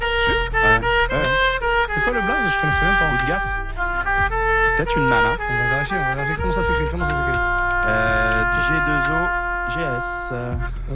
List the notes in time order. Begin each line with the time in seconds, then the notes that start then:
0.00 A#4
0.52 A4
0.81 A#4
1.09 C5
1.60 A#4
1.87 G#4
2.12 G4
3.76 F4
4.04 G4
4.30 A4
4.85 A#4
5.38 G#4
5.89 G4
6.17 G#4
6.38 A#4
6.98 F4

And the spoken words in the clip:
Sûr? Ouais, ouais. C'est quoi le blaze? Je connaissais même pas. Good Gas? C'est peut-être une nana. On va vérifier, on va vérifier. Comment ça s'écrit? Comment ça s'écrit? Euh, G2O GS. On